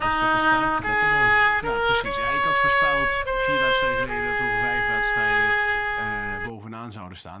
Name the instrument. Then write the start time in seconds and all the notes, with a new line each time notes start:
oboe
0.00 D#4
0.83 G#4
1.63 A#4
2.03 C#5
3.25 C5
4.08 G#4